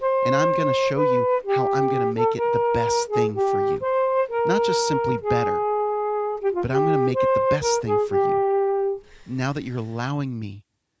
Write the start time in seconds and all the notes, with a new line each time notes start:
0.00 C5
0.94 B4
1.42 G4
2.14 A4
2.35 A#4
3.07 G#4
3.31 G4
3.80 C5
4.28 A#4
5.21 G#4
6.40 G4
6.52 F4
6.68 G4
7.13 C5
7.59 A#4
7.84 G#4
8.08 G4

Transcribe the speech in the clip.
and I'm going to show you how I'm going to make it the best thing for you. Not just simply better, but I'm going to make it the best thing for you. Now that you're allowing me